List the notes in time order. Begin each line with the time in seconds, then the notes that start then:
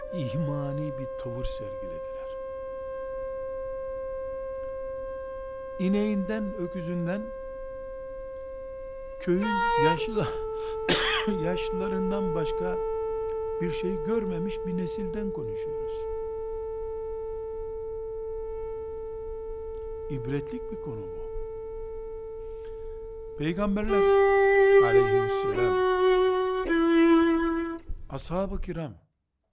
0.00 C5
9.42 A#4
9.98 A4
23.87 G4
25.55 F#4
26.67 E4